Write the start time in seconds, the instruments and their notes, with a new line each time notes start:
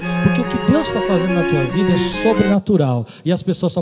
0.00 cello F3, viola G#4, violin C#5 G#5
0.45 cello F#3, violin A#5
0.63 cello G#3
0.84 cello A#3, viola F#4
1.08 cello C4
1.27 cello C#4, viola F4, violin G#5
1.69 cello F#3, viola F#4, violin A#5
1.91 viola F4
2.12 cello G#3, viola D#4, violin C5 G#5
2.35 violin F#5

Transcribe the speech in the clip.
Porque o que Deus está fazendo na tua vida é sobrenatural e as pessoas só